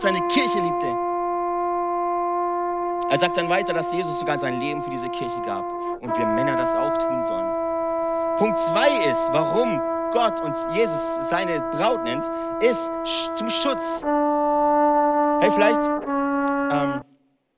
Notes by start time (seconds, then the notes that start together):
0.00 F4
6.06 E4
14.02 D4
16.02 C#4